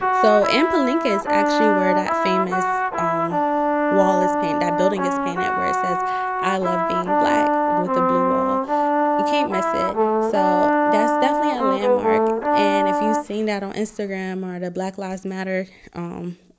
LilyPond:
\new Staff \with { instrumentName = "trombone" } { \time 4/4 \tempo 4 = 145 fis'4 e'2 d'4~ | d'4 e'4 fis'4 e'4 | d'1 | cis'4 fis'2. |
e'4 d'2 c'4~ | c'4 d'2 e'4 | a4 d'2. | c'8 b8 a4 d'2 | }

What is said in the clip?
So in Palenque is actually where that famous um, wall is painted, that building is painted where it says I love being black with the blue wall you can't miss it. So that's definitely a landmark. And if you've seen that on Instagram or the Black Lives Matter um,